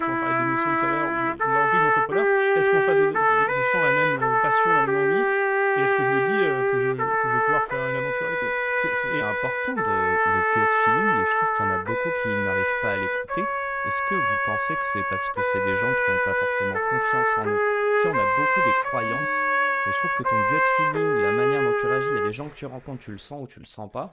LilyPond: \new Staff \with { instrumentName = "trumpet" } { \time 4/4 \tempo 4 = 86 e'2 a'4 g'4~ | g'8 a'8 b'4 a'4 g'4~ | g'2 a'4 b'4~ | b'2 a'2~ |
a'4 b'2 cis''4~ | cis''2 b'2 | a'4 gis'4 c''4 cis''4~ | cis''4 c''4 gis'2 | }